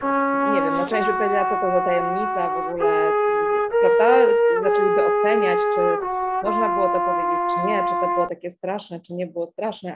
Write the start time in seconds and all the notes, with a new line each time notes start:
0.01 C#4
0.91 F#4
2.79 G#4
3.70 A#4
4.62 G#4
6.00 F#4
6.45 F4